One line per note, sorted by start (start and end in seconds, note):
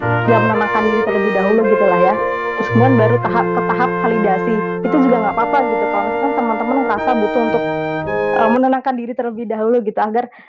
0.00 0.52 A#2
0.00 0.23 D4
0.00 0.51 F4
0.00 0.28 A#4
0.23 0.50 D#4
0.23 0.53 C5
0.52 0.79 A#3
0.52 1.07 F4
0.52 1.58 A#4
0.52 1.06 D5
0.81 1.07 A3
1.06 1.60 G3
1.06 1.59 G4
1.06 1.60 D#5
1.58 2.13 A3
1.58 4.80 F4
1.58 2.39 C5
1.58 2.11 C5
2.11 2.69 A#3
2.11 3.19 D5
2.43 2.55 A#4
2.55 2.66 A4
2.66 3.22 A#2
2.66 3.20 A#4
3.21 5.33 F3
3.21 5.36 A4
3.21 4.82 C5
4.83 5.37 C4
4.83 6.97 F5
5.33 6.94 A#3
5.33 6.96 D4
5.33 8.04 A#4
6.96 7.48 D#4
6.96 8.56 D#4
6.96 8.04 G5
7.48 8.02 D#3
8.04 8.56 G#3
8.04 8.56 C5
8.04 8.56 G#5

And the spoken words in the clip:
ya menenangkan diri terlebih dahulu gitulah ya. Terus kemudian baru tahap ke tahap validasi, itu juga nggak papa gitu kalau misalkan teman-teman ngerasa butuh untuk, eee, menenangkan diri terlebih dahulu gitu agar,